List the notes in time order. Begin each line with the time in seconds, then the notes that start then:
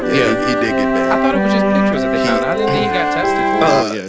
0.00 B3 D4 G4 D5
0.66 C4 E5
1.30 G3 B3 D5
1.93 C4 E5
2.25 B3
2.53 A3 C5
2.59 F#5
2.90 D4
3.20 G3 E4 G5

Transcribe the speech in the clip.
Yeah, Yeah. He, he did get banned. I thought it was just pictures that they He- found. I didn't think he got tested for it. Uh, Oh, yeah.